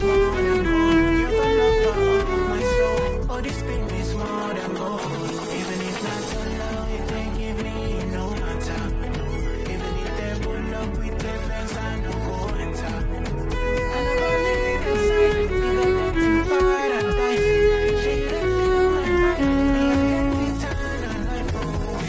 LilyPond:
\new Staff \with { instrumentName = "violin" } { \time 4/4 \tempo 4 = 93 g'8 fis'8 e'4 a'4 g'8 fis'8 | b'4 a'2.~ | a'1~ | a'1~ |
a'1~ | a'4 b'2 gis'4 | fis'4 e'8 fis'8 gis'2~ | gis'8 fis'4 f'8 cis'2 | }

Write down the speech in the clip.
more than gold. You're the lover of my soul. Oh, this thing is more than gold. Even if not the love you can give me, no matter. Even if they pull up with their plans, I don't go enter. I no go leave your side. We go take to paradise. Share you they feel my vibe. Me, I get eternal life. Oh,